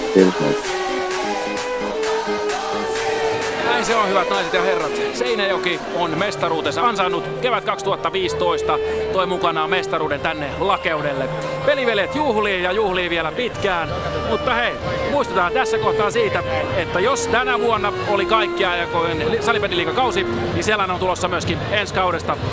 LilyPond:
\new Staff \with { instrumentName = "violin" } { \time 4/4 \tempo 4 = 93 a'8 gis'8 fis'4 b'4 a'8 gis'8 | a'2 b'4 a'8 gis'8 | fis'4 g'2.~ | g'8. a'4. g'4. c''16~ |
c''1~ | c''4 d''2 c''8 ais'8 | a'4 c''4 ais'4 gis'8 fis'8 | f'4 ais'4 gis'8 fis'8 f'4 | }